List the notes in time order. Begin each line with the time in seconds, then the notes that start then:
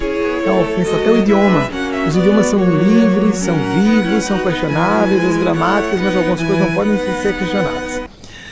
0.00 C#4 E4 G#4 C#5
0.22 B3
0.43 A3 A4
0.83 G#3 F#4 D#5
1.06 F#3
1.26 G#3 E4 B4 E5
1.45 D4
1.69 A#3 C#4 F#4 F#5
1.92 E5
2.12 B3 D5
2.55 F#3 A#3 C#5
3.39 C#4 A#4 F#5
3.82 B3 D#4 B4
4.02 C#4 E4
4.25 D#4 F#4
4.47 B3 D#4
4.67 E3 E4 G#5
4.91 F#3
5.12 G#3
5.52 A3 C#5 F#5
5.96 B3 D#4 B4
6.36 E3 E4 G#5
6.81 B3 D#4 F#5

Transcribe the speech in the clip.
É uma ofensa até o idioma. Os idiomas são livres, são vivos, são questionáveis, as gramáticas, mas algumas coisas não podem ser questionadas.